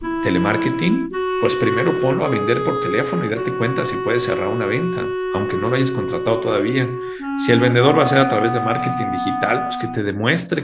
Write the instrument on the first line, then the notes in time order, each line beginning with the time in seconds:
clarinet
0.01 E4
1.10 F#4
2.21 G#4
3.34 F#4
7.19 C#4
7.77 B3